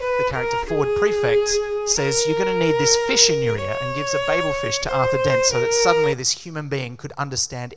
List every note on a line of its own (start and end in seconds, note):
0.00 0.32 B4
0.34 0.66 A#4
0.67 1.95 G#4
1.95 3.57 A#4
3.57 4.86 C#5
4.87 5.50 C5
5.50 6.13 A#4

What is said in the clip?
the character Ford Prefect says, You're going to need this fish in your ear, and gives a Babel fish to Arthur Dent so that suddenly this human being could understand